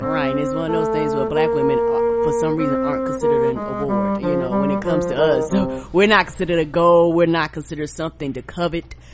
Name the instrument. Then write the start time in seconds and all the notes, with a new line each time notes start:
bassoon
0.00 C4
0.66 A3
1.33 A#3
2.56 C4
3.20 A#3
3.54 G#3
3.87 G3
4.22 F3
4.49 G3
4.84 F3
5.16 D#3
5.48 C3